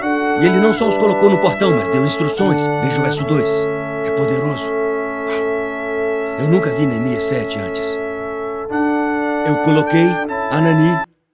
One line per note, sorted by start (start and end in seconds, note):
0.00 0.80 D4
0.00 0.39 F#4
0.00 0.79 A4
0.00 0.77 F#5
0.42 0.79 E4
0.77 1.59 G3
0.77 1.58 D4
0.77 1.58 B4
0.77 2.35 E5
1.58 2.38 A3
1.58 2.37 C#4
1.58 11.04 A4
2.36 3.17 D3
2.36 3.16 D4
2.36 3.15 F#5
3.17 8.70 A3
3.17 8.69 C#4
3.17 8.70 E5
8.69 10.27 D4
8.69 10.28 D4
8.69 9.86 F#5
9.86 10.25 G5
10.27 11.04 C#4
10.27 11.04 E4
10.27 11.04 A5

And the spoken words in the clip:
E ele não só os colocou no portão, mas deu instruções. Veja o verso 2. É poderoso. Uau! Eu nunca vi Neemias 7 antes. Eu coloquei Anani